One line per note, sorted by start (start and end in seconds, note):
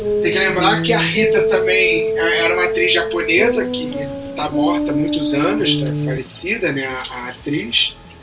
0.00 0.56 G#3
0.56 1.12 E3
1.14 3.36 A3
3.36 3.90 B3
3.90 4.47 C#4
4.51 5.59 D4
5.59 6.15 D3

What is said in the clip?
tem que lembrar que a Rita também é, era uma atriz japonesa que tá morta há muitos anos, tá falecida, né, a, a atriz.